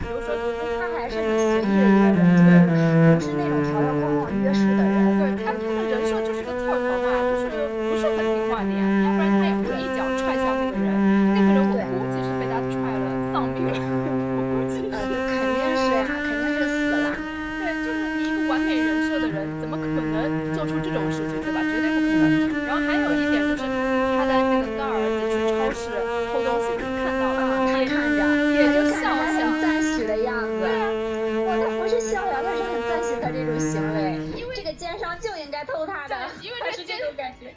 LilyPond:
\new Staff \with { instrumentName = "cello" } { \time 4/4 \tempo 4 = 56 ais4 a8 g8 f8 e8 d4 | g4 a4 b4 a4 | g4 c'4 g4 c4~ | c2 c'4 d'4 |
dis'2 dis2 | dis'4 d'4 c'4 a4 | ais4 c'4 d'4 dis'4 | a2 ais4 dis4 | }